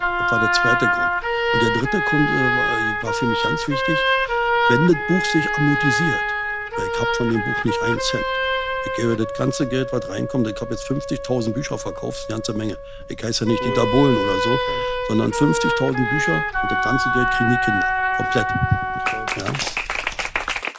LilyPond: \new Staff \with { instrumentName = "oboe" } { \time 4/4 \tempo 4 = 98 f'2 ais'4 gis'4~ | gis'4 ais'4 c''4 ais'4 | gis'2. ais'4 | gis'8 ais'8 c''2 cis''4~ |
cis''1~ | cis''2 b'2~ | b'4 ais'4 gis'4 fis'4~ | fis'1 | }